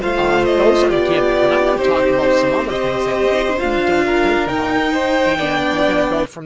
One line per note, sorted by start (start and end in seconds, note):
0.00 0.92 A3
0.00 1.78 F4
0.00 0.88 C5
0.00 0.45 F5
0.45 0.89 D#5
0.88 1.78 B3
0.88 2.67 G4
0.88 1.77 D5
1.77 3.57 C4
1.77 2.66 D#4
1.77 2.67 C5
2.66 3.55 G4
2.66 4.04 C5
2.66 3.58 D#5
3.57 4.49 D4
3.57 4.47 F4
3.57 4.47 F5
4.05 4.93 A#4
4.47 5.37 D#4
4.47 6.26 G5
4.93 5.37 C5
5.37 6.26 B3
5.37 6.26 D4
5.37 6.26 D5